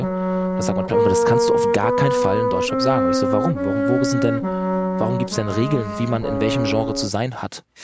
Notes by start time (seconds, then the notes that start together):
0.00 F#3
0.90 A#3
1.79 B3
2.68 C4
3.53 C#4
4.42 F#3
5.30 G#3
6.21 C#3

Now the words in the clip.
Und da sagt mein Plattenfirma, das kannst du auf gar keinen Fall in Deutschpop sagen. Und ich so, warum? Warum, wo sind denn, warum gibt's denn Regeln, wie man in welchem Genre zu sein hat?